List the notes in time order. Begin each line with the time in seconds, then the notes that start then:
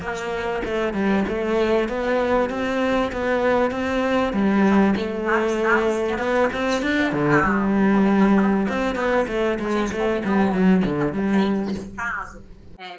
0.00 A#3
0.64 A3
0.93 G3
1.28 A3
1.88 B3
2.49 C4
3.12 B3
3.71 C4
4.32 G3
4.96 A3
6.18 B3
6.52 C4
6.82 D4
7.12 D3
7.43 G3
8.69 C4
8.95 B3
9.27 A3
9.59 G#3
9.91 A3
10.24 G3
10.52 F#3
10.85 D3
11.12 G3